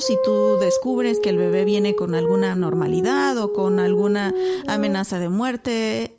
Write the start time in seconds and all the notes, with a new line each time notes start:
0.00 C5
0.84 G#4
2.09 A#4
2.51 F#4
3.38 G#4
4.21 F#4
4.60 C#4